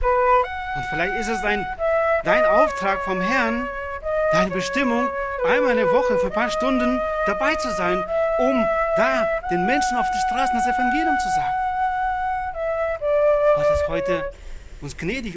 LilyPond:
\new Staff \with { instrumentName = "flute" } { \time 4/4 \tempo 4 = 134 b'4 fis''2. | e''4 dis''4 cis''2~ | cis''4 dis''4 cis''2 | b'2 dis''2~ |
dis''2 e''2~ | e''4 fis''2.~ | fis''1 | e''4 d''2 cis''4 | }